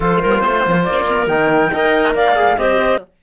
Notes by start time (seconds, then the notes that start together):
0.00 F3 F4 A4 C5
0.21 G3 A#4
0.40 A3 C5
0.66 F3
0.83 A#3 D5
1.08 A#4
1.26 D#3 D#4 G5
1.72 D#4 A#4 D#5
2.14 A#3 D5 F5
2.35 G#4
2.57 C4 G4 C5 D#5